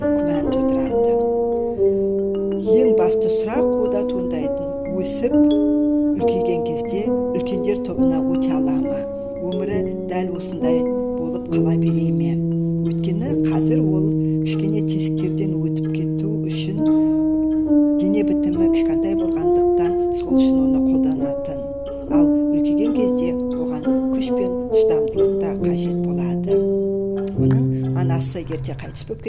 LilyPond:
\new Staff \with { instrumentName = "tuba" } { \time 4/4 \tempo 4 = 68 d'8 c'8 ais4 g4 a4 | b4 cis'4 d'4 ais4 | b4 c'4 cis'4 fis4 | b4 e2 dis4~ |
dis2. dis'4 | d'4 e'4 f'4 c'4 | cis'4 d'4 b4 c'8 b8 | a8 g8 f4 g4 c4 | }